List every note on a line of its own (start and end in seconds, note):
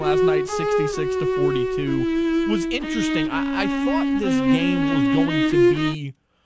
0.00 0.47 F#4
0.48 0.93 G#4
0.93 1.86 F#4
1.86 2.80 E4
2.82 3.29 D#4
3.30 4.22 C#4
4.22 4.57 C4
4.57 5.27 C#4
5.28 5.51 D#4
5.51 5.75 F4
5.75 5.95 D#4